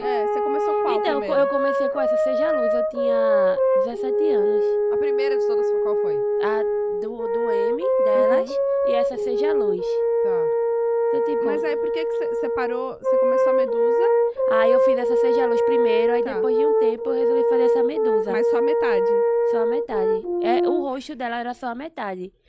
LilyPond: \new Staff \with { instrumentName = "horn" } { \time 4/4 \tempo 4 = 92 gis'2 cis''4 dis''4~ | dis''8 cis''4 c''8 gis'2~ | gis'2. ais'4 | c''4 cis''4 gis'4 ais'4~ |
ais'1 | c''4 ais'4 c''4 ais'4~ | ais'4 a'4 ais'4. a'8 | ais'2~ ais'8 a'8 f'4 | }